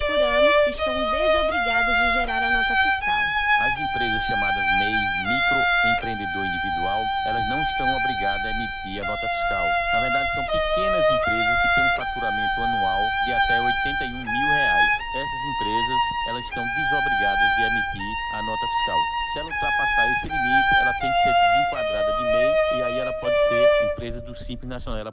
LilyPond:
\new Staff \with { instrumentName = "violin" } { \time 4/4 \tempo 4 = 80 d''4 dis''4 f''4 g''4 | gis''4 g''2 f''4 | g''1 | f''2 dis''4 f''4 |
g''2. gis''4 | ais''2 g''2 | ais''2 gis''4 g''4 | f''4 dis''2 d''4 | }